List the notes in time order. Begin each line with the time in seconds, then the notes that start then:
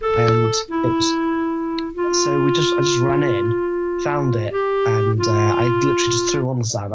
0.01 A4
0.68 E4
1.94 F4
4.50 G4
5.16 F4